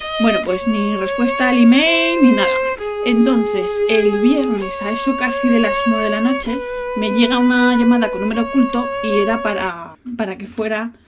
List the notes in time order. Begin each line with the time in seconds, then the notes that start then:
0.00 D#5
0.48 C#5
1.85 C5
2.77 G#4
4.60 C#5
6.46 B4
8.33 C#5